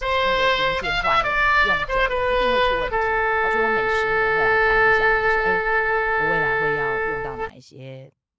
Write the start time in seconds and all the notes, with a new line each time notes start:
0.01 C5
0.82 F5
1.03 E5
1.23 D5
1.88 C5
2.09 B4
2.91 A4